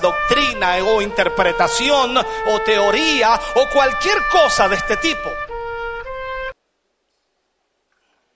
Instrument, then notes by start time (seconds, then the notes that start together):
oboe
0.00 D5
0.53 C5
1.09 A#4
2.21 A4
3.29 D5
5.48 A#4
6.04 C5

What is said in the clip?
doctrina o interpretación o teoría o cualquier cosa de este tipo.